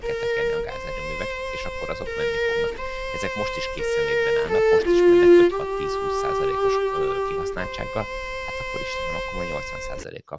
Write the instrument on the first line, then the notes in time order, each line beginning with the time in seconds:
viola
0.02 A#4
0.68 C5
2.06 A#4
2.77 C5
3.79 A#4
4.48 A4
4.85 F4
5.50 G4
7.57 C5